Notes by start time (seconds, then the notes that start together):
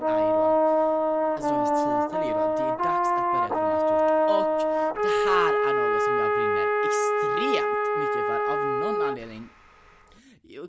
0.00 D#4
1.40 D4
2.10 D#4
2.78 F4
3.53 D#4
4.95 G#4